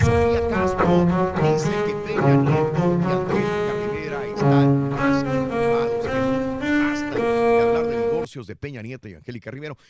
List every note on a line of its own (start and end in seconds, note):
0.02 0.52 A#3
0.52 0.80 F#3
0.84 1.10 F3
1.10 1.38 F#3
1.39 1.63 D#3
1.63 2.18 G#3
2.20 2.47 C#3
2.49 2.75 D#3
2.75 3.03 F3
3.03 3.30 F#3
3.32 4.40 G#3
4.40 4.95 C#3
4.97 5.25 C#4
5.25 5.50 C4
5.50 6.05 A#3
6.07 6.60 C4
6.60 7.15 D4
7.17 8.25 A#3